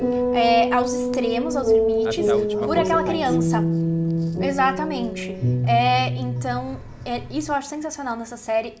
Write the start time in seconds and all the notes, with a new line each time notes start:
0.00 B3
1.62 A3
2.17 G#3
2.72 F#3
3.26 E3
4.36 F#3
5.41 B2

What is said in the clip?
é, aos extremos, aos limites, por aquela criança. Exatamente. É, então, é, isso eu acho sensacional nessa série.